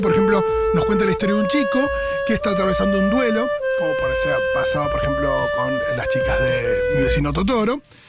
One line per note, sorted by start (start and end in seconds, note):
0.00 1.20 A4
1.20 2.39 C#5
2.39 3.59 D5
3.59 4.78 C5
4.78 5.98 D5
6.02 6.62 C5
6.62 7.20 B4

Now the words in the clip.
Por ejemplo, nos cuenta la historia de un chico que está atravesando un duelo, como por ese pasado, por ejemplo, con las chicas de mi vecino Totoro.